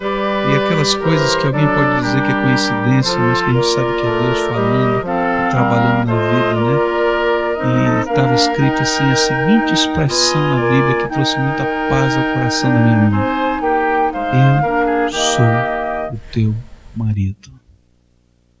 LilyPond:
<<
  \new Staff \with { instrumentName = "flute" } { \time 4/4 \tempo 4 = 119 d''2 c''4 d''4 | ais'2 c''4 d''4~ | d''4 dis''4 f''2 | dis''4 d''2 dis''4 |
f''4 g''2. | gis''2 g''2~ | g''2 gis''4 g''4 | f''2 dis''2 | }
  \new Staff \with { instrumentName = "oboe" } { \time 4/4 b'2 ais'4 a'4 | g'2 a'4 ais'4~ | ais'2 a'4 ais'4 | c''4 ais'2~ ais'8 a'8 |
ais'1 | dis''4 d''4 ais'2~ | ais'2 c''4 g'4 | c''4 ais'8 gis'8 g'2 | }
  \new Staff \with { instrumentName = "clarinet" } { \time 4/4 g'2. d'4~ | d'2 f'2~ | f'4 g'4 c'2 | f'2. dis'4 |
d'4 dis'2. | f'2 dis'2~ | dis'1~ | dis'4 d'4 ais2 | }
  \new Staff \with { instrumentName = "bassoon" } { \time 4/4 g2 e4 fis4 | g2 f4 ais4 | a4 g4 f4 g4 | a4 ais2 c'4 |
ais4 dis'4 dis4 dis'4 | b4 ais4 dis'4 dis4 | dis'4 d'4 c'4 ais4 | gis4 ais4 dis2 | }
>>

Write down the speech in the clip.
e aquelas coisas que alguém pode dizer que é coincidência, mas que a gente sabe que é Deus falando e trabalhando na vida, né? E estava escrito assim a seguinte expressão na Bíblia que trouxe muita paz ao coração da minha mãe: Eu sou o teu marido.